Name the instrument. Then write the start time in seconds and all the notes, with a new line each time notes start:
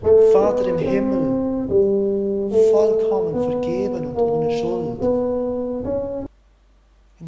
tuba
0.03 A3
0.42 B3
0.85 C4
1.69 G3
2.51 A3
3.33 B3
4.15 A#3
5.00 B3
5.84 C#4